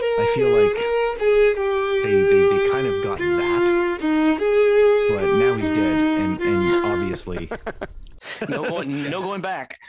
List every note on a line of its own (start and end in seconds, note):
0.00 0.39 A#4
0.39 0.76 G#4
0.76 1.16 A#4
1.19 1.56 G#4
1.56 3.16 G4
3.18 3.98 F4
4.00 4.39 D#4
4.39 5.19 G#4
5.19 5.59 G4
5.60 6.39 D#4
6.39 7.19 F4